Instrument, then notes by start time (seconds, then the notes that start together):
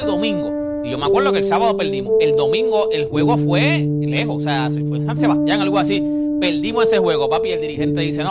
tuba
0.00 D4
1.03 G3
2.05 A3
3.12 D3
5.16 D4
6.70 A3
7.76 D3